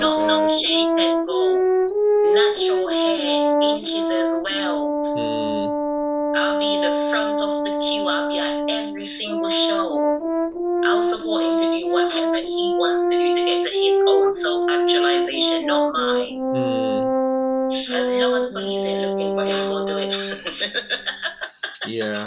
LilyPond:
\new Staff \with { instrumentName = "horn" } { \time 4/4 \tempo 4 = 94 dis'4 e'4 fis'4 gis'4 | fis'8 e'8 d'4 e'4 d'4~ | d'1~ | d'2~ d'8 e'4 d'8 |
e'8 f'4 e'4 f'8 e'8 f'8~ | f'4. g'4 f'4. | e'8 d'8 b8 c'2~ c'8 | b4 g2. | }